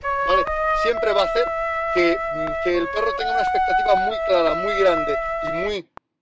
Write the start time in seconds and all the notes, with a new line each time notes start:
0.02 C#5
0.45 D#5
0.92 E5
2.73 C#5
3.18 F#5
4.10 E5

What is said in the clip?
¿vale? Siempre va a hacer que, mm, que el perro tenga una expectativa muy clara, muy grande y muy